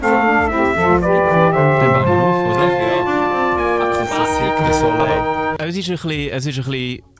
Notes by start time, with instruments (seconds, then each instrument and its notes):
0.00 double bass A3, saxophone C4 A4, trumpet F5
0.25 saxophone D4
0.47 double bass C4, saxophone E4 G4, trumpet E5
0.75 double bass F3, saxophone F4 A4
1.01 saxophone G4 B4, trumpet D5
1.29 double bass E3
1.52 double bass D3, saxophone C5, trumpet E5
1.79 double bass C3
2.03 double bass F3, saxophone F4, trumpet A5
2.56 double bass F4
2.79 double bass E4
3.04 double bass D4, saxophone D5
3.31 double bass C4
3.56 double bass A#3, trumpet G#5
3.78 trumpet G5
4.07 double bass D#4, saxophone D#4 A#4
4.58 double bass D#3